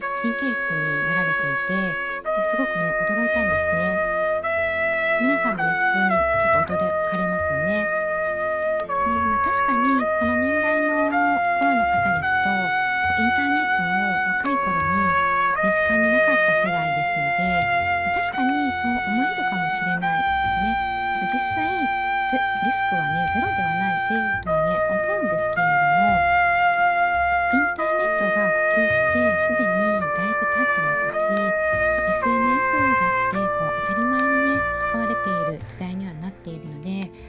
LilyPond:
\new Staff \with { instrumentName = "trumpet" } { \time 4/4 \tempo 4 = 54 cis''2 dis''2 | e''4 fis''8 e''8 dis''2 | cis''4 dis''4 f''4 fis''4~ | fis''4 cis''4 dis''4 f''4~ |
f''8 fis''4. g''2~ | g''2 dis''4 f''4~ | f''4 dis''2 d''4 | dis''4 c''4 d''2 | }